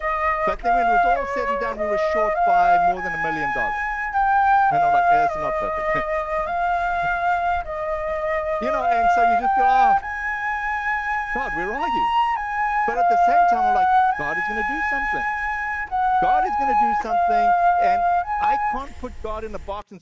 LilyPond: \new Staff \with { instrumentName = "flute" } { \time 4/4 \tempo 4 = 102 dis''4 f''4 cis''4 dis''4 | f''4 gis''2 g''4 | f''4 dis''2 f''4~ | f''4 dis''2 f''4 |
g''4 gis''2. | ais''4 gis''4 f''4 fis''4 | gis''2. fis''4 | gis''4 f''2 gis''4 | }